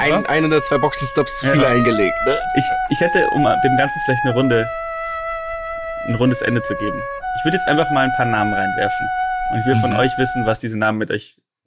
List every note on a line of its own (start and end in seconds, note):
0.00 1.44 C#5
1.44 1.92 D#5
1.92 2.39 E5
2.39 2.87 F#5
2.89 3.37 G#5
3.37 3.82 F#5
3.82 4.29 G#5
4.29 6.21 E5
6.24 7.20 C#5
7.20 10.56 F#5